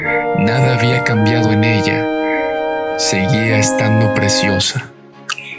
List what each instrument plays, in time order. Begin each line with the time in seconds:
0.00 tuba A#3, trombone D4, horn A#4, trumpet F5
1.15 trombone D#4, tuba D#4, trumpet G5
2.32 tuba C#4
3.45 tuba C4, horn C5, trumpet G#5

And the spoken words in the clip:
Nada había cambiado en ella. Seguía estando preciosa.